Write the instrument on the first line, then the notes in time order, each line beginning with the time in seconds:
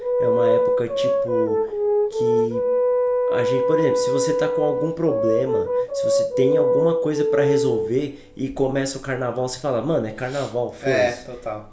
horn
0.00 B4
0.86 C#5
1.27 B4
1.46 A4
1.68 G#4
2.11 A4
2.50 B4
5.04 C#5
5.45 A4
5.65 B4
5.88 C#5
6.30 B4
7.12 A4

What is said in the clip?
É uma época, tipo, que a gente, por exemplo, se você tá com algum problema, se você tem alguma coisa para resolver e começa o carnaval, você fala, mano, é carnaval, foda É, total.